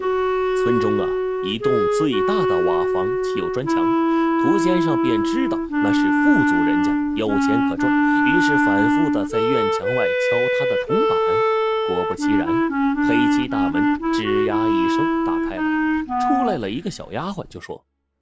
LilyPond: \new Staff \with { instrumentName = "clarinet" } { \time 4/4 \tempo 4 = 116 fis'2. gis'4 | fis'2. e'4~ | e'2. d'4~ | d'2 cis'4 d'4~ |
d'2 a'4 b'4~ | b'4 a'2~ a'8 d'8 | e'8 cis'8 d'4 cis'8 d'8 e'8 fis'8 | e'2 dis'4 b4 | }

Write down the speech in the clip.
村中啊，一栋最大的瓦房，砌有砖墙。涂先生便知道那是富足人家，有钱可赚，于是反复的在院墙外敲他的铜板。果不其然，黑漆大门吱呀一声打开了，出来了一个小丫鬟，就说